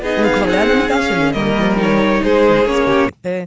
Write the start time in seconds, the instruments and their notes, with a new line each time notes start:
0.00 cello B3, viola D#4, violin G#4 D#5
0.24 violin F5
0.47 cello C4, violin F#5
0.89 viola C#4, cello C#4, violin F5
1.32 cello G3, viola A#3, violin A#4 D#5
1.76 viola D#4, violin C#5
2.23 cello G#3, violin G#4 C5
2.65 cello A#3, viola C#4, violin C#5
2.87 violin G4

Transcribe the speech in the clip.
הוא כבר ליד המיטה שלי, אבל עוד לא... כן, הספקתי.